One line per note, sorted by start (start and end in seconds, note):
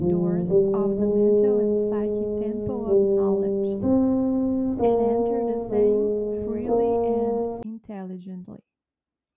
0.00 0.48 F3
0.49 0.97 G3
0.97 2.86 G#3
2.86 3.81 G3
3.82 4.77 C4
4.79 5.69 A#3
5.69 6.64 G#3
6.67 7.62 A#3